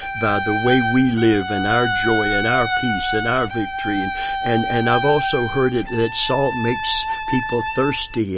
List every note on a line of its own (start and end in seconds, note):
0.00 1.16 G5
1.16 3.49 F#5
3.49 5.84 G5
5.86 8.19 A5